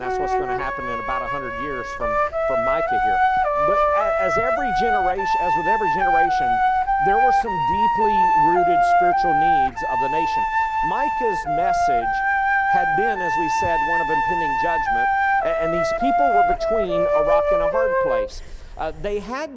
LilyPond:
\new Staff \with { instrumentName = "flute" } { \time 4/4 \tempo 4 = 105 fis'4 cis''2~ cis''8 d''8 | e''4 fis''4 d''4 e''4 | fis''4 a''4. g''8 fis''4 | g''4 ais''4 a''4 f''4 |
g''4 a''2. | f''4 g''2 a''4~ | a''2 g''4 e''4 | f''4 e''8 d''4. c''4 | }